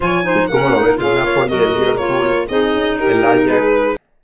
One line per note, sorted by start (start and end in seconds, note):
0.00 0.48 F3
0.00 0.23 F4
0.00 0.25 C#5
0.00 0.47 G#5
0.23 0.48 D#4
0.23 0.50 C5
0.47 0.98 A#3
0.47 0.76 C#4
0.47 0.99 A#4
0.47 0.96 F#5
0.76 0.96 D#4
0.96 1.46 F4
0.96 1.22 G#4
0.96 1.48 F5
1.02 1.23 C#4
1.22 1.48 A#3
1.22 1.46 C#5
1.47 1.73 F#3
1.47 1.97 F#4
1.47 2.47 A#4
1.47 1.96 D#5
1.73 1.97 G#3
1.96 2.48 A#3
1.96 2.47 F4
1.96 2.46 C#5
2.47 2.73 C4
2.47 3.97 D#4
2.47 2.97 G#4
2.47 2.98 D#5
2.73 2.98 C#4
2.97 3.46 D#4
2.97 3.46 G4
2.97 3.47 A#4
3.46 3.96 G#3
3.46 3.96 G#4
3.46 3.96 B4